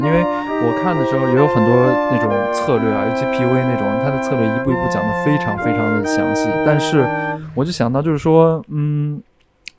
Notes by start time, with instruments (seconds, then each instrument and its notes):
0.00 tuba D4, trombone F4, horn D5, trumpet A#5
0.46 tuba D#4, trombone G4, horn D#5
0.67 horn C#5
0.93 tuba E4, horn C5
1.36 tuba F4, trombone F4, trumpet A5
1.82 tuba D4, horn D5
2.27 tuba A#3, trumpet G5
2.75 tuba C4, trombone E4, horn C5
4.66 tuba F3, trombone F4, trumpet A5
5.57 tuba D4, horn A#4, trumpet F5
6.02 tuba D#4, trombone D#4, trumpet G5
6.50 tuba D#3
6.94 trombone D4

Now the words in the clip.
因为 我看的时候也有很多那种策略啊，尤其 PUA 那种，他的策略一步一步讲的非常非常的详细。但是我就想到就是说，嗯，